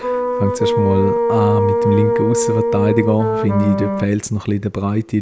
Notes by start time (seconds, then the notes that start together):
0.00 B3
0.57 A#3
3.17 A3
3.47 G3